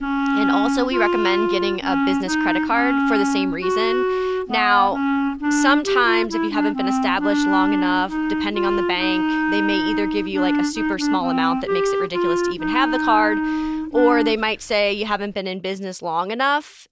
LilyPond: \new Staff \with { instrumentName = "clarinet" } { \time 4/4 \tempo 4 = 134 cis'2 f'2 | cis'4 dis'4 cis'2 | fis'2 b4 cis'4 | d'4 g'8 f'8 e'8 d'8 c'4 |
d'2 dis'4 f'4 | dis'2. d'4 | dis'8 d'8 c'4 g'4 f'4 | dis'2. d'4 | }